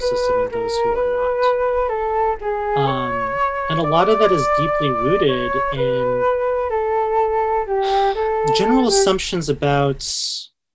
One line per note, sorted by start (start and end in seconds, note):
0.00 0.48 B4
0.51 0.95 A#4
0.95 1.88 B4
1.88 2.36 A4
2.41 2.86 G#4
2.86 3.82 C#5
3.82 5.26 D5
5.27 5.75 C#5
5.76 6.69 B4
6.69 7.65 A4
7.66 8.14 G4
8.14 8.86 A4
8.87 9.11 G4